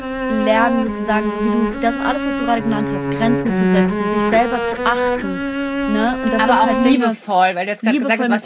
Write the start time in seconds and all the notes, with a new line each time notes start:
0.00 C4
0.86 G#3
1.73 C#4
2.58 C#3
3.48 F#3
3.89 G#3
4.35 A#3
4.75 B3
5.21 C#4
6.08 C4